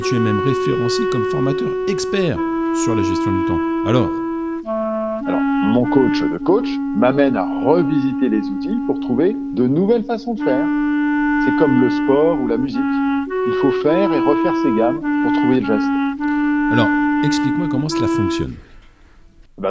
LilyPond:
\new Staff \with { instrumentName = "clarinet" } { \time 4/4 \tempo 4 = 104 fis'1 | e'1 | a4 cis'4 d'4 cis'4~ | cis'1~ |
cis'2 d'2~ | d'2 cis'4 fis'4 | e'2 d'4 cis'4 | d'2. e'4 | }